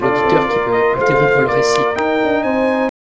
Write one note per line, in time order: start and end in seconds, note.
0.00 0.24 D4
0.00 1.95 F4
0.00 0.47 A4
0.00 0.71 D5
0.25 0.49 C4
0.47 0.97 A#3
0.47 0.95 A#4
0.71 0.95 D#5
0.95 1.48 A3
0.95 1.44 C5
0.95 1.47 F5
1.46 1.96 A#3
1.46 2.43 A#4
1.46 1.95 D5
1.95 2.89 D#4
1.95 2.20 D#4
1.95 2.43 G5
2.23 2.43 D4
2.43 2.89 C4
2.43 2.89 C5
2.43 2.89 G#5